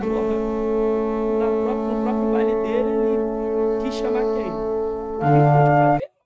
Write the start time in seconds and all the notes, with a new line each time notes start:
0.00 A3 C#4 A4 E5
5.19 D3 D4 F5